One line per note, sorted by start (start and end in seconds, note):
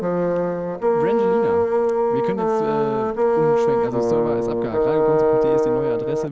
0.00 0.78 F3
0.80 2.36 A#3
2.36 3.13 A3
3.15 3.90 A#3
3.90 4.68 A#2
4.71 6.27 D#3